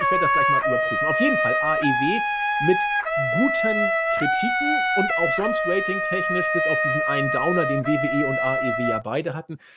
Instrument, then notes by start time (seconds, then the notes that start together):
trumpet
0.00 C#5
0.62 D#5
1.82 G#5
3.04 E5
4.21 F#5
5.09 E5
5.42 D#5
7.84 E5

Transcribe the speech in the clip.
Ich werde das gleich mal überprüfen. Auf jeden Fall AEW mit guten Kritiken und auch sonst ratingtechnisch, bis auf diesen einen Downer, den WWE und AEW ja beide hatten,